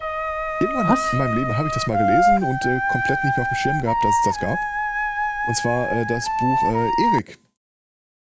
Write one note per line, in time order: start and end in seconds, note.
0.00 1.90 D#5
1.91 2.39 F5
2.40 3.84 G5
3.85 4.32 A#5
4.32 6.24 G#5
6.24 6.72 A5
6.73 7.18 A#5